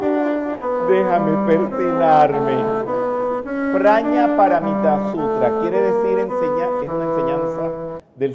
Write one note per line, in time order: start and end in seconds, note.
0.01 0.58 D4
0.60 1.14 B3
1.14 1.70 G3
1.70 2.27 C4
2.31 2.85 A3
2.85 3.42 B3
3.44 4.01 C#4
4.02 4.59 D4
4.61 5.16 G3
5.16 5.71 A3
5.71 6.27 A#3
6.27 6.84 B3
6.85 8.00 E3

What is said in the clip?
mío. Déjame persinarme. Praña Paramita Sutra quiere decir enseña, es una enseñanza del